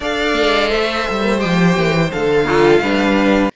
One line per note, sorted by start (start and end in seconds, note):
0.00 0.68 D4
0.00 1.39 A4
0.00 0.68 D5
0.00 0.70 F5
0.68 1.06 A3
0.68 2.45 C5
0.68 1.40 E5
1.09 1.44 G3
1.39 1.76 F3
1.39 2.09 G4
1.39 2.10 G5
1.76 2.11 E3
2.12 2.81 D3
2.12 2.47 A4
2.12 3.50 F5
2.46 2.83 F4
2.46 2.81 A4
2.81 3.50 G3
2.81 3.50 D4
2.81 3.50 B4